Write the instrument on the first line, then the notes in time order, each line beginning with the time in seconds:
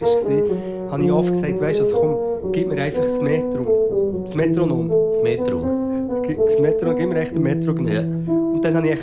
tuba
0.01 A#3
0.24 G#3
0.48 F#3
0.97 F3
1.47 F#3
1.68 G#3
1.93 A#3
2.42 F#3
2.94 B3
3.65 A3
3.90 G3
4.12 F#3
4.41 E3
4.88 A3
5.37 B3
5.62 C4
6.08 B3
6.37 A3
6.83 B3
7.31 E3
8.27 E4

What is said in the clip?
war, habe ich oft gesagt, weißt du, also komm, gib mir einfach das Metrum. Das Metronom. Metrum. Das Metro, gib mir echt ein Metro genommen. Ja. Und dann habe ich